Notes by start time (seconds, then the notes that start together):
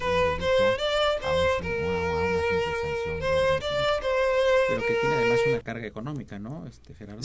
0.00 B4
0.40 C5
0.78 D5
1.21 C5
1.62 A#4
3.20 C5
3.61 D5
4.02 C5
4.77 A#4